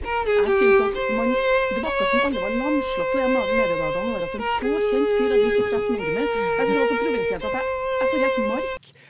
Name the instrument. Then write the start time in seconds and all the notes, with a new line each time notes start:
violin
0.03 A#4
0.26 G#4
0.46 G4
0.94 C5
1.84 C#5
2.32 C5
4.38 A#4
4.62 G#4
5.98 A#4
7.40 C5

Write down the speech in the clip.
Jeg synes at man det var akkurat som alle var lamslått på de mediedagene over at en så kjent fyr hadde lyst til å treffe nordmenn. Jeg synes det var så provinsielt at jeg, jeg får helt mark.